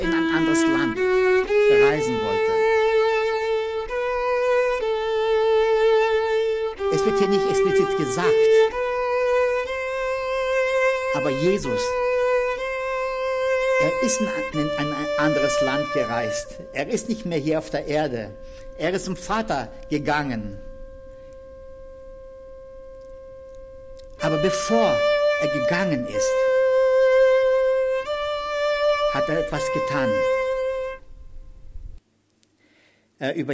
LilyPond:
\new Staff \with { instrumentName = "violin" } { \time 4/4 \tempo 4 = 62 e'4 fis'8 gis'8 a'2 | b'4 a'2 g'4~ | g'8 a'8 b'4 c''2 | b'4 c''2 d''4~ |
d''4 c''2.~ | c''1~ | c''4 d''2 c''4~ | c''4 d''4. c''4. | }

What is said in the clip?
in ein anderes Land reisen wollte. Es wird hier nicht explizit gesagt, aber Jesus, er ist in ein anderes Land gereist. Er ist nicht mehr hier auf der Erde. Er ist zum Vater gegangen. Aber bevor er gegangen ist, hat er etwas getan. Über